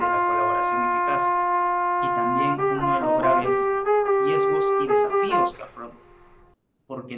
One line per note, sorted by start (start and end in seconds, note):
0.00 2.58 F4
2.58 2.79 G4
2.80 3.01 F4
3.01 3.22 D#4
3.22 3.43 F4
3.43 3.85 G4
3.85 4.05 G#4
4.05 4.87 G4
4.87 5.08 G#4
5.09 5.30 G4
5.30 5.51 F4